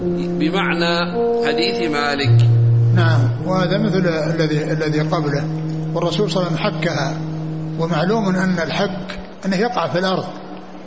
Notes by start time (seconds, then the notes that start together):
0.00 F3
1.11 A#3
2.23 A#2
3.36 D#3